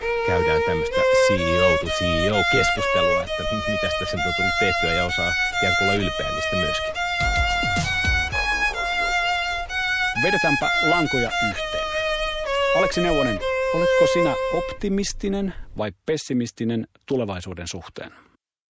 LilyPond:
\new Staff \with { instrumentName = "violin" } { \time 4/4 \tempo 4 = 130 ais'2 c''4 cis''4 | dis''4 f''4 cis''4 dis''4~ | dis''4 f''2 fis''4 | f''4 dis''2 f''4~ |
f''4 fis''4 gis''4 f''4~ | f''4 fis''4 gis''4 f''4 | fis''8 f''8 dis''2 cis''4 | dis''4 c''2. | }